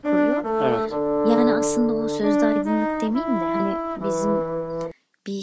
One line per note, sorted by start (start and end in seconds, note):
0.03 0.43 D4
0.43 0.87 A3
0.89 2.21 D3
2.21 2.64 D4
2.64 3.09 D#4
3.14 3.99 E4
3.99 4.88 E3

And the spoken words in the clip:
kuruyor. Evet. Yani aslında o sözde aydınlık demeyeyim de hani bizim bir